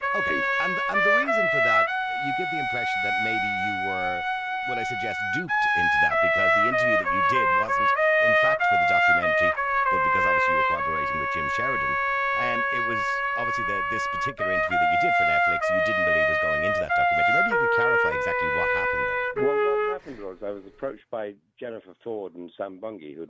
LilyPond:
\new Staff \with { instrumentName = "trumpet" } { \time 4/4 \tempo 4 = 96 cis''4. d''8 e''4 fis''4~ | fis''1~ | fis''8. gis''4 e''4 dis''8 cis''8 c''16~ | c''16 cis''8 dis''4 f''4 dis''8 cis''8 c''16~ |
c''4~ c''16 cis''2~ cis''8.~ | cis''2. dis''8 f''8~ | f''4 dis''2 f''4 | ais'4 b'2 gis'4 | }